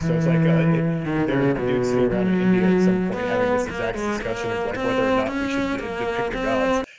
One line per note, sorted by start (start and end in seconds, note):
0.01 1.05 E3
1.05 1.29 D#3
1.29 1.55 C#3
1.58 2.10 B2
2.10 3.12 F#3
3.12 3.65 B3
3.69 3.94 A#3
3.94 4.20 G#3
4.21 4.74 A#3
4.75 5.27 C4
5.27 5.79 C#4
5.79 6.31 A#3
6.33 6.84 C4